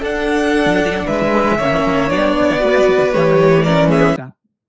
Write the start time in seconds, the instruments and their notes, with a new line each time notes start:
0.00 cello D4, viola D4, violin A4 F#5
1.05 cello G#3, violin B4 E5
1.57 cello A#3, viola C#4, violin C#5
2.09 cello B3, viola D4, violin D5
2.59 viola F#4, violin B4
3.12 cello E3, viola G4, violin C#5
3.63 viola C#4, violin A#4 D5
3.89 violin G#4 E5